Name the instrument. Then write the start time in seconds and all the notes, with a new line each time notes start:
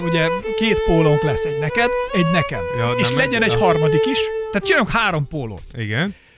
violin
0.00 B4
0.42 A4
1.68 B4
2.09 C#5
2.52 B4
3.35 A4
4.59 G4